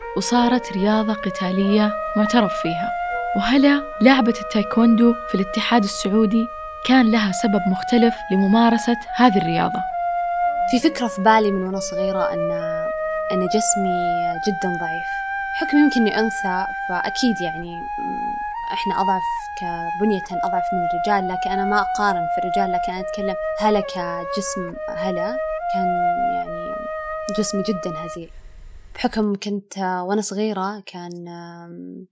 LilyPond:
\new Staff \with { instrumentName = "flute" } { \time 4/4 \tempo 4 = 68 ais'4 cis''4 dis''4 f''4 | dis''1~ | dis''16 f''8 fis''8 gis''4 fis''4 f''8.~ | f''16 cis''4 d''4 dis''4 f''8.~ |
f''16 g''2.~ g''8. | gis''4 ais''4 gis''4 f''4 | fis''4 f''4 dis''4 cis''4 | dis''4 f''4 dis''2 | }